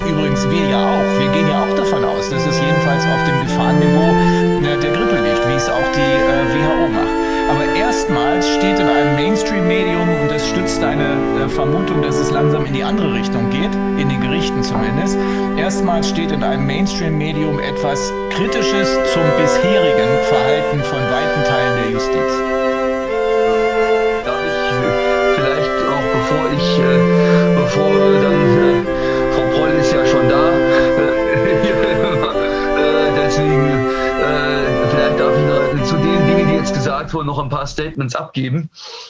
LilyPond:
<<
  \new Staff \with { instrumentName = "violin" } { \time 4/4 \tempo 4 = 52 d''2 g''4 a''4 | g''2 a''4 f''4 | e''2 d''2~ | d''1 |
e''4 f''4 g''4 e''4 | f''4 g''8 f''8 e''4 d''4~ | d''4 c''2. | d''4 e''4 d''8 c''8 d''4 | }
  \new Staff \with { instrumentName = "violin" } { \time 4/4 b'2 c''8 b'8 a'4 | d''4 c''8 ais'8 a'2~ | a'4. g'8 fis'4 g'4~ | g'2. b'4 |
c''2 d''4 c''4~ | c''4 d''4. c''4. | b'4 g'2 a'4 | g'2 fis'4 g'4 | }
  \new Staff \with { instrumentName = "viola" } { \time 4/4 g'2. d'8 f'8~ | f'4 e'2 d'4~ | d'4 cis'4 a4 b4~ | b2. g'4~ |
g'4 a'4 g'2 | a'4 g'4. a'16 ais'16 a'4 | g'8 f'8 e'2. | d'4 c'4 a4 b4 | }
  \new Staff \with { instrumentName = "cello" } { \time 4/4 g2 e4 f4 | ais4 c'4 cis'4 d'4 | a4 a,4 d4 g4~ | g1 |
c'8 b8 a4 b4 c'4 | a4 b4 c'4 f4 | g4 c2 a4 | b4 c'2 g4 | }
>>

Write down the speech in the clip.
Übrigens, wir ja auch. Wir gehen ja auch davon aus, dass es jedenfalls auf dem Gefahrenniveau äh, der Grippe liegt, wie es auch die äh, WHO macht. Aber erstmals steht in einem Mainstream-Medium, und das stützt eine äh, Vermutung, dass es langsam in die andere Richtung geht, in den Gerichten zumindest, erstmals steht in einem Mainstream-Medium etwas Kritisches zum bisherigen Verhalten von weiten Teilen der Justiz. Darf ich vielleicht auch, bevor ich, äh, bevor dann, äh, Frau Proll ist ja schon da, äh, äh deswegen, äh, vielleicht darf ich noch zu den Dingen, die jetzt gesagt wurden, noch ein paar Statements abgeben,